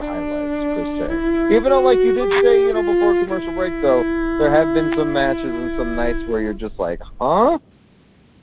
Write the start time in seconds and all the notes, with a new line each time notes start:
0.00 D4
1.09 E4
1.66 F#4
2.18 G4
2.73 F4
3.29 E4